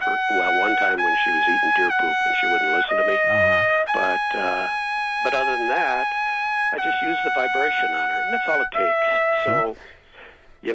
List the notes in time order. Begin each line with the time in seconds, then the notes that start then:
0.00 F#5
0.97 G#5
1.89 F#5
2.88 D#5
3.87 G#5
6.77 F#5
8.73 E5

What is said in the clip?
for, well, one time when she was eating deer poop and she wouldn't listen to me. Uh-huh. But, uh, but other than that, I just use the vibration on her and that's all it takes. So, hmm. you